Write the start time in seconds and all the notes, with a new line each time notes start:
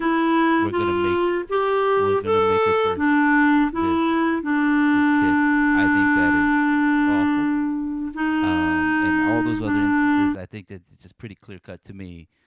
0.00 E4
0.70 F4
1.49 G4
2.24 A4
2.96 D4
3.71 E4
4.42 D4
8.13 D#4
9.62 D4